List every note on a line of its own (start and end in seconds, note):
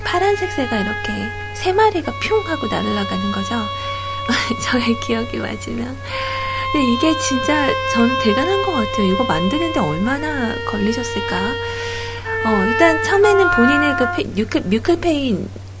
0.00 2.03 G#4
2.03 6.10 C#5
6.10 10.16 C5
10.16 12.20 A#4
12.24 13.21 A4
13.21 14.23 F4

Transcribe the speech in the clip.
파란색 새가 이렇게 세 마리가 퓨 하고 날아가는 거죠. 저의 기억이 맞으면. 근데 이게 진짜 저는 대단한 것 같아요. 이거 만드는데 얼마나 걸리셨을까? 어, 일단 처음에는 본인의 그 페, 뮤클, 뮤클페인